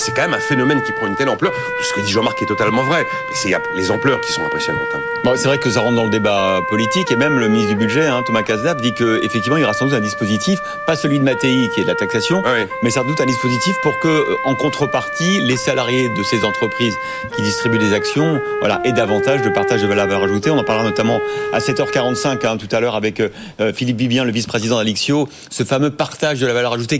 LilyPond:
\new Staff \with { instrumentName = "trumpet" } { \time 4/4 \tempo 4 = 85 a'2 b'4 c''4~ | c''4 ais'2.~ | ais'4 c''4 ais'8 gis'8 ais'8 c''8 | d''1 |
ais'2 c''2~ | c''4 d''4 c''2~ | c''8 ais'4 gis'16 g'16 gis'8 f'8 g'4~ | g'4 gis'2. | }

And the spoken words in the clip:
C'est quand même un phénomène qui prend une telle ampleur. Ce que dit Jean-Marc est totalement vrai. Mais c'est les ampleurs qui sont impressionnantes. hein. Bon, c'est vrai que ça rentre dans le débat politique et même le ministre du budget, hein, Thomas Cazenave, dit que effectivement il y aura sans doute un dispositif, pas celui de Mattei qui est de la taxation, Ah oui. mais sans doute un dispositif pour que, euh, en contrepartie, les salariés de ces entreprises qui distribuent des actions, voilà, aient davantage de partage de valeur ajoutée. On en parlera notamment à 7h45 hein, tout à l'heure avec euh, euh, Philippe Vivien, le vice-président d'Alixio, ce fameux partage de la valeur ajoutée.